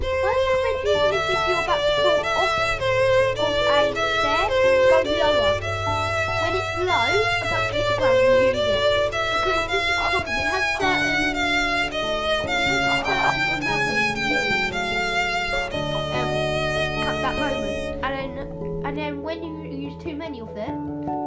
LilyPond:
\new Staff \with { instrumentName = "violin" } { \time 4/4 \tempo 4 = 107 c''4. d''8 e''4 d''4 | e''4 c''4 d''4 e''4 | c''4 d''4 e''2~ | e''16 f''4 e''8 d''8 c''4 d''8.~ |
d''16 e''4 f''4 gis''4 fis''8.~ | fis''16 f''4 dis''4 f''4 g''8.~ | g''16 gis''4 g''4 f''4.~ f''16 | dis''1 | }